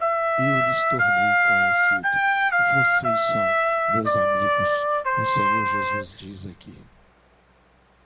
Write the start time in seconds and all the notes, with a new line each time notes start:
0.00 E5
0.98 F5
2.02 G5
2.51 F5
3.03 E5
4.04 D5
5.04 C5